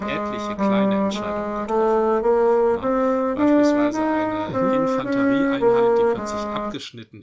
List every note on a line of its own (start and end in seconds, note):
0.00 0.56 G#3
0.57 1.13 G3
1.13 1.67 G#3
1.67 2.22 A3
2.22 2.78 A#3
2.81 3.36 C4
3.36 3.92 D4
3.92 4.48 D#4
4.52 5.03 C4
5.03 5.59 C#4
5.60 6.16 A#3
6.16 6.72 G#3